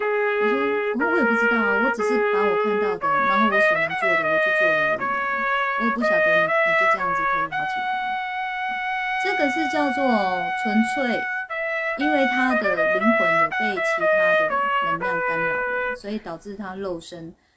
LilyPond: \new Staff \with { instrumentName = "trumpet" } { \time 4/4 \tempo 4 = 120 gis'2 ais'2 | gis'2 cis''4 dis''8 e''16 fis''16 | e''8 dis''4. cis''2 | dis''4 e''4 cis''4 fis''4~ |
fis''1~ | fis''2. e''4 | fis''4 dis''16 d''16 dis''8 e''4 fis''8 e''8 | dis''4 cis''4 b'2 | }